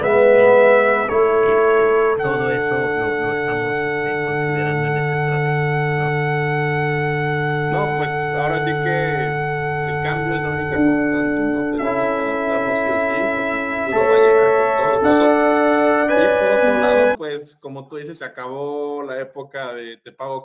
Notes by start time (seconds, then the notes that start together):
0.00 G#3 B3 B4 E5
1.08 A3 E4 A4 C#5
2.15 D3 D4 F#5
10.75 D4
11.77 C#4 E4 E5
13.91 A3 A4 C#5
15.01 D4 D5 F#5
16.08 C#4 B4 G#5
16.61 B3